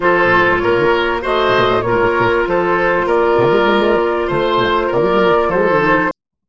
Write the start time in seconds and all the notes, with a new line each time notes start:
0.00 F3 F4 A4 C5
0.58 A#3 A#4 C#5
1.21 A3 F#4 C5 D#5
1.81 A#3 F4 C#5
1.88 A#4
2.47 F3 A4 C5
3.05 A#3 A#4 D5
4.27 A3 C5
4.86 A#3 A#4 D5
5.50 F3 A4 C5
5.80 D#4